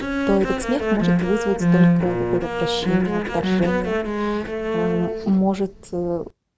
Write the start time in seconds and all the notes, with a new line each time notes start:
0.00 C#4
0.43 C4
0.61 A#3
0.79 A3
1.00 F3
1.21 A#3
1.59 F3
2.04 A#2
2.41 A#3
2.85 F#3
3.06 G#3
3.27 A#3
3.42 F#3
3.65 B3
3.84 A3
4.05 G#3
4.46 A3